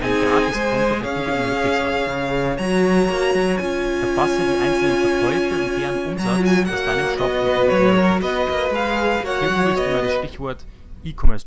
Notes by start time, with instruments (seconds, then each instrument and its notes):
0.00 cello C4, viola D#4, violin G#4 G#5
0.50 cello G#3, viola G#4, violin C5
1.02 cello C#4, violin C#5 F5
2.06 cello C#3
2.57 cello F#3, viola F#4, violin A#5
3.09 cello A#3
3.34 cello F#3
3.57 cello C#4, viola F4, violin G#5
6.17 cello F#3, viola F#4, violin A#5
6.38 viola F4
6.45 violin G#5
6.65 cello A#3, viola F#4, violin F#5
7.17 cello B3, violin D#5
7.44 violin B4
7.68 cello F#3, violin C#5
7.95 violin A#4
8.21 cello B3, violin B4 D#5
8.49 cello A#3
8.69 cello G#3, viola G#4, violin F5
9.21 cello A#3, viola F#4, violin C#5 F#5
9.48 cello F#3
9.75 cello B3, violin D#5
10.02 violin B4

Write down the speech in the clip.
ein Gratis-Konto bei Google Analytics an. Erfasse die einzelnen Verkäufe und deren Umsatz aus deinem Shop in Google Analytics. Hier googelst du mal das Stichwort E-Commerce